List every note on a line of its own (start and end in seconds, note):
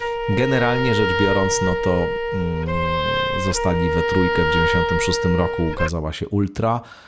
0.00 2.66 A#4
2.66 3.54 C5
3.54 5.76 A#4
5.77 5.88 C5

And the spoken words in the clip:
Generalnie rzecz biorąc, no to mm, zostali we trójkę w 96 roku, ukazała się Ultra.